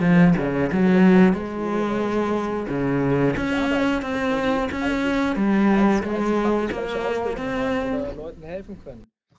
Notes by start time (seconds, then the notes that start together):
0.00 F3
0.37 C#3
0.72 F#3
1.33 G#3
2.68 C#3
3.36 C#4
4.02 C4
4.71 C#4
5.36 G3
6.02 G#3
6.71 A#3
7.37 C4